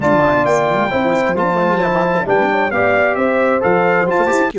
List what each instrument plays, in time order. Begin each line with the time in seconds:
0.00 tuba D4, trombone F4, horn D5, trumpet A5
0.45 tuba A#3, trumpet G5
0.89 tuba C4, trombone E4, horn C5
1.33 tuba F3, trombone F4, trumpet A5
1.81 trombone E4
2.25 tuba G3, trombone D4, horn B4, trumpet G5
2.50 horn C#5
2.71 tuba B3, trombone G4, horn D5, trumpet F5
3.14 tuba C4, horn C5, trumpet E5
3.60 tuba F3, trombone A4, trumpet F5
4.06 trombone F4, tuba F4, trumpet A5
4.26 tuba E4, trombone G4